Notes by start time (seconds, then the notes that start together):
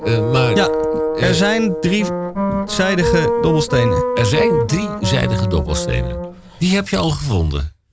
0.00 D#3
1.98 F3
2.34 G3
2.65 G#3
2.99 A#3
3.67 B3
4.31 A#3
4.68 G#3
5.00 F#3
5.65 F3